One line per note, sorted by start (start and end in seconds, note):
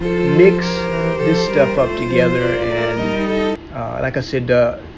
0.00 0.89 F3
0.00 0.58 F4
0.00 0.60 A4
0.00 2.38 C5
0.58 1.77 G4
0.58 1.17 A#4
0.89 1.19 E3
1.17 1.46 F3
1.17 1.47 A4
1.46 1.76 G3
1.46 1.76 A#4
1.76 2.08 A3
1.76 2.97 F4
1.76 2.65 C5
2.10 2.37 F3
2.37 2.67 A#3
2.37 2.96 D5
2.67 2.95 A3
2.67 3.26 A#4
2.95 3.54 G3
2.95 3.56 D#4
2.95 3.55 D#5
3.26 3.56 A4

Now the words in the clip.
mix this stuff up together and uh, like I said, uh,